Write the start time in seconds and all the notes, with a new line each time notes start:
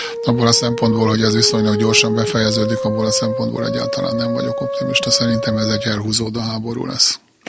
0.00 A#4
1.18 G#4
2.37 C5
3.53 C#5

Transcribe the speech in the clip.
Abból a szempontból, hogy ez viszonylag gyorsan befejeződik, abból a szempontból egyáltalán nem vagyok optimista. Szerintem ez egy elhúzódó háború lesz.